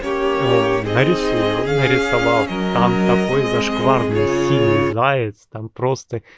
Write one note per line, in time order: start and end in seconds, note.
0.00 0.84 A#3
0.00 0.82 C#4
0.00 0.84 G4
0.00 0.84 C#5
0.83 1.65 C4
0.83 1.63 D#4
0.83 2.48 G#4
0.83 1.66 D#5
1.63 3.28 C#4
1.63 2.47 C#4
1.63 2.46 F5
2.46 3.28 F#3
2.46 3.31 A#4
2.46 4.11 D#5
3.28 4.10 G#3
3.28 4.12 C4
3.28 4.93 G#4
4.13 4.93 C#3
4.13 4.93 F4
4.13 4.93 C#5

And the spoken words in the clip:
Нарисую, он нарисовал. Там такой зашкварный синий заяц, там просто